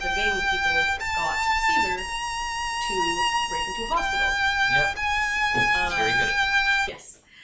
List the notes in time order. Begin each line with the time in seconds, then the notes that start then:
0.00 G5
0.99 A5
1.97 A#5
3.96 G5
4.96 G#5
5.90 G5